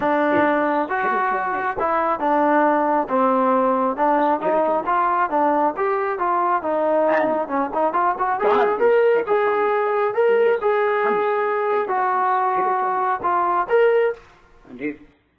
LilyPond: \new Staff \with { instrumentName = "trombone" } { \time 4/4 \tempo 4 = 136 d'2 fis'2 | e'4 d'2 c'4~ | c'4 d'4 dis'4 f'4 | d'4 g'4 f'4 dis'4~ |
dis'4 cis'8 dis'8 f'8 fis'8 gis'4 | ais'4 gis'2 ais'4 | gis'2. fis'4~ | fis'2 f'4 ais'4 | }